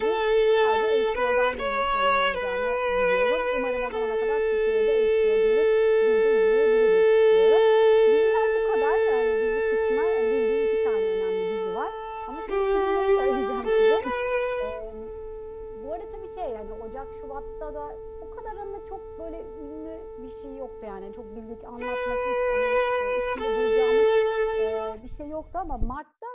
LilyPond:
\new Staff \with { instrumentName = "violin" } { \time 4/4 \tempo 4 = 77 a'4. b'8 cis''4 b'4~ | b'4 a'2.~ | a'1~ | a'1 |
g'4. a'8 b'4 a'4~ | a'1~ | a'1 | b'2 a'2 | }